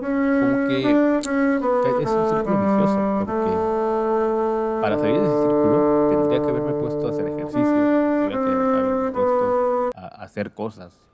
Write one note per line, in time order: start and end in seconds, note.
0.00 0.81 C#4
0.81 1.22 D4
1.23 1.60 C#4
1.60 2.01 B3
2.03 2.44 A3
2.44 3.25 G3
3.26 4.87 A3
4.87 7.51 D3
7.51 8.31 D4
8.31 9.12 C4
9.13 9.92 B3